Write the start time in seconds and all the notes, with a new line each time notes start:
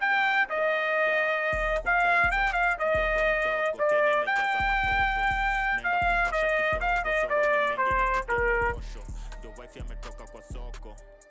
0.00 G5
0.49 D#5
1.85 F5
2.31 G5
2.53 F5
2.79 D#5
3.78 D5
4.26 G5
5.83 F5
6.31 D#5
6.80 F5
7.04 D#5
7.29 D5
7.77 C5
8.28 A#4